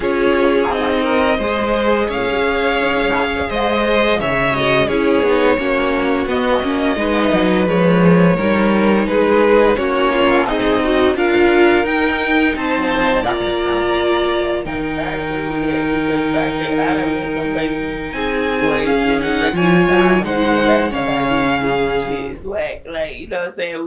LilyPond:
<<
  \new Staff \with { instrumentName = "violin" } { \time 4/4 \tempo 4 = 86 cis''4 dis''2 f''4~ | f''4 dis''4 e''8 dis''8 cis''4~ | cis''4 dis''2 cis''4~ | cis''4 b'4 cis''4 dis''4 |
f''4 g''4 a''4 ais''4~ | ais''4 g''2.~ | g''2 gis''4 f''8 fis''8 | gis''4 fis''4 f''2 | }
  \new Staff \with { instrumentName = "violin" } { \time 4/4 gis'4. ais'8 c''4 cis''4~ | cis''4 c''4 cis''4 gis'4 | fis'2 b'2 | ais'4 gis'4 fis'8 f'8 dis'4 |
ais'2 c''4 d''4~ | d''4 ais'2.~ | ais'2 gis'2 | cis''4 c''4 cis''4 gis'4 | }
  \new Staff \with { instrumentName = "viola" } { \time 4/4 f'4 dis'4 gis'2~ | gis'2~ gis'8 fis'8 e'8 dis'8 | cis'4 b8 cis'8 dis'4 gis4 | dis'2 cis'4 gis'8 fis'8 |
f'4 dis'2 f'4~ | f'4 dis'2.~ | dis'2. cis'8 dis'8 | f'4 dis'4 cis'2 | }
  \new Staff \with { instrumentName = "cello" } { \time 4/4 cis'4 c'4 gis4 cis'4~ | cis'4 gis4 cis4 cis'8 b8 | ais4 b8 ais8 gis8 fis8 f4 | g4 gis4 ais4 c'4 |
d'4 dis'4 c'4 ais4~ | ais4 dis2.~ | dis2 c'4 cis'4 | f8 fis8 gis4 cis2 | }
>>